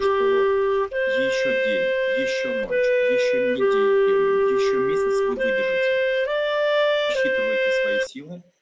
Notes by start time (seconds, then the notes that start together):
0.00 G4
0.91 C5
2.68 B4
3.58 G4
5.36 C5
6.26 D5
7.15 C5